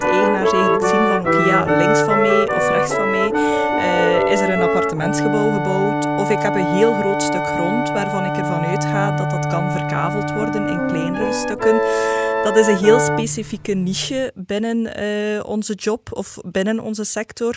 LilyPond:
<<
  \new Staff \with { instrumentName = "trumpet" } { \time 4/4 \tempo 4 = 145 b'4 cis''4 d''4 e''4 | fis''4 e''4 d''4 e''4 | fis''2 e''2 | fis''1~ |
fis''1~ | fis''1~ | fis''2. gis''4 | a''2. fis''4 | }
  \new Staff \with { instrumentName = "horn" } { \time 4/4 fis'8 gis'8 a'2 b'8 cis''8 | d''4 cis''4 b'4 a'4~ | a'4 b'2 a'4~ | a'1~ |
a'1~ | a'1~ | a'2. b'4 | cis''2. a'4 | }
  \new Staff \with { instrumentName = "trombone" } { \time 4/4 d'4 e'4 fis'4 g'4 | a'4. g'8 fis'4 e'4 | d'2. cis'4 | d'1~ |
d'1~ | d'1~ | d'1 | e'2. d'4 | }
  \new Staff \with { instrumentName = "tuba" } { \time 4/4 b4 a8 g8 fis4 e4 | d4 a4 b4 cis'4 | d'8 cis'8 b8 a8 g4 a4 | d1~ |
d1~ | d1~ | d4 d'4 c'4 b4 | a2. d4 | }
>>